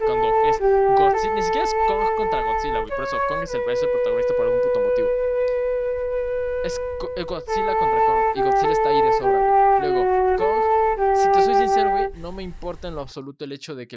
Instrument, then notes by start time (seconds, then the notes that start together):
flute
0.00 A4
0.59 G4
1.13 A4
2.89 C#5
3.46 B4
7.47 A4
8.35 G4
8.62 A4
9.22 G4
9.79 F#4
10.38 A4
10.97 G4